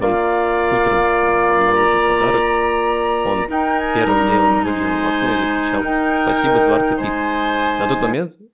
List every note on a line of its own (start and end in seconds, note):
0.00 3.49 A#3
0.00 3.48 F4
0.00 3.48 D5
0.00 1.74 F5
1.74 3.48 A#5
3.48 8.14 D#4
3.48 4.06 D#4
3.48 4.65 A#4
3.48 3.79 G5
3.79 4.05 G#5
4.05 4.64 G3
4.05 4.63 A#5
4.63 5.81 G#3
4.63 5.79 C5
4.63 5.80 G#5
5.79 6.41 D#4
5.79 6.96 A#4
5.79 6.98 G5
6.42 6.99 D#3
6.97 8.14 G#3
6.97 8.13 C5
6.97 8.14 G#5